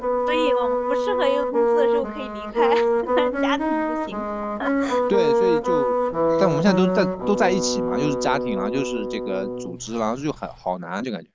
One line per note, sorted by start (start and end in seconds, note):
0.00 1.52 B3
1.52 2.02 A#3
2.02 2.53 G#3
2.53 3.04 A#3
3.05 3.31 B3
3.31 3.57 C#4
3.58 4.09 D#4
4.10 4.60 G#3
4.60 4.86 C#4
4.88 5.10 B3
5.10 5.62 A#3
5.62 6.11 B3
6.11 6.62 E3
6.64 7.16 F#3
7.18 9.74 B2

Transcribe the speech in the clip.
所以我们不适合一个公司的时候可以离开，但是家庭不行。对，所以就，但我们现在都在都在一起嘛，又是家庭，然后又是这个组织，然后就很好难，就感觉。